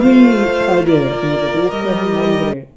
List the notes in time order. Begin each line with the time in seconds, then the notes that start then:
0.00 A3 F4 C5 F5
0.85 A#3 A#4 D5
1.70 G3 G4 D#5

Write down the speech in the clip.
vi ayer, en lo que tú buscas el nombre,